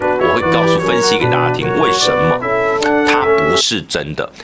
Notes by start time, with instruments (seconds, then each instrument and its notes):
0.00 tuba B3, trombone D4, horn F#4, trumpet B4
0.18 trombone E4, trumpet C#5
0.40 tuba E3, trombone F#4, horn B4, trumpet D5
0.61 trombone G4
0.78 tuba F#3, trombone C#4, horn A#4, trumpet C#5
1.01 trombone F#4
1.20 tuba B2, trombone D4, horn F#4, trumpet B4
1.59 tuba F#3, trombone F#4, horn A#4, trumpet C#5
1.99 tuba B3, horn B4, trumpet D5
2.40 tuba C#4, trombone E4, horn A4, trumpet E5
2.79 tuba D4, trombone D4, trumpet F#5
3.21 tuba A3, trombone C#4, trumpet E5
3.42 horn G4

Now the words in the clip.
我会告诉分析给大家听为什么。它不是真的，